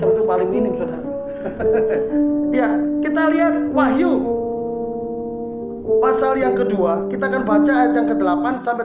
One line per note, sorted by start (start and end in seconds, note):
0.00 0.52 A3
0.52 1.03 B3
1.03 1.57 C#4
1.61 2.09 A3
2.09 3.70 D4
3.72 4.23 C4
4.23 5.83 A#3
5.86 6.40 A3
6.40 7.47 G3
7.47 8.54 D4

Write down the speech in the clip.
jam itu paling minim saudara ya kita lihat Wahyu pasal yang kedua kita akan baca ayat yang ke-8 sampai